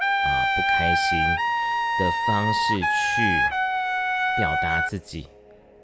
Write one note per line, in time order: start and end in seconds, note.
0.00 1.37 G5
1.37 2.77 A#5
2.81 3.50 G#5
3.50 4.89 F#5